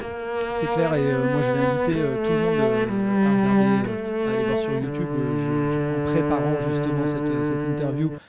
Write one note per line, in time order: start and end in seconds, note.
0.00 0.95 A#3
0.95 1.91 B3
1.94 2.88 A3
2.88 3.84 G3
3.85 4.82 A3
4.82 8.18 D3